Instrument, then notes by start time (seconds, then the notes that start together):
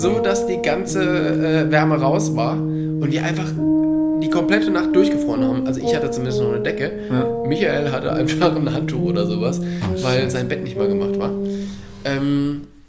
tuba
0.00 A#3
0.86 D#3
3.57 D#4
4.91 D4
5.34 C4
5.82 A#3
6.26 G#3
7.16 A#3
8.07 D#3
8.97 F3
9.85 F#3
10.74 G3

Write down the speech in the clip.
so, dass die ganze äh, Wärme raus war und wir einfach die komplette Nacht durchgefroren haben. Also ich hatte zumindest noch eine Decke. Ja. Michael hatte einfach ein Handtuch oder sowas, Ach, weil Scheiße. sein Bett nicht mal gemacht war. Ähm,